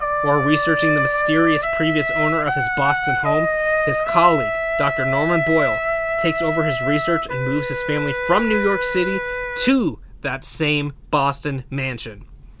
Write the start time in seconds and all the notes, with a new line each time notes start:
0.00 D5
1.62 E5
2.45 F#5
3.25 D#5
4.05 E5
7.29 B4